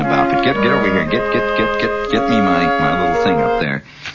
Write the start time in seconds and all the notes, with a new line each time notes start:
0.00 C#4 F4 G#4 F5
0.30 C#5
0.52 G3 A#4 D#5
1.05 G#3 G#4 C5
2.07 C#4 C#5 F5
3.12 A#3
3.36 C5